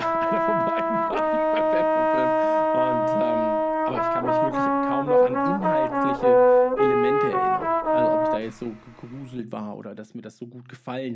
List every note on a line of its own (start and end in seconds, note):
0.00 1.12 E4
1.13 3.93 D#4
3.96 4.24 E4
4.25 4.51 D#4
4.51 5.05 C#4
5.05 5.31 B3
5.31 5.59 C#4
5.62 5.90 D#4
5.90 6.18 C#4
6.21 6.76 B3
6.76 7.32 G#4
7.32 7.60 F#4
7.61 7.84 E4
7.84 8.40 D#4